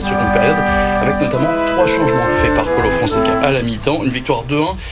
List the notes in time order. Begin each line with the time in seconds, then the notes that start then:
0.00 G3 B3 G4 D5
1.31 G#3 E4 B4 E5
1.77 A3 C5
1.99 A4
2.21 D3 F4
2.44 D4
2.63 E3 B3 G#4 B4
2.87 C4
3.00 D4
3.08 A2 C4 E4 A4